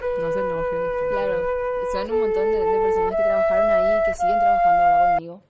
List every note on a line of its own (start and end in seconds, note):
0.00 2.07 B4
2.09 3.10 A4
3.10 4.14 E5
4.18 5.19 F5